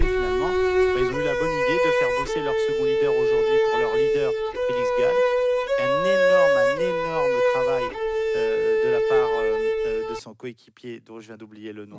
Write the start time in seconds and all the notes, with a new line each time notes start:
0.02 F#4
1.12 B4
2.26 A4
4.55 B4
5.67 C#5
6.77 B4
7.92 A4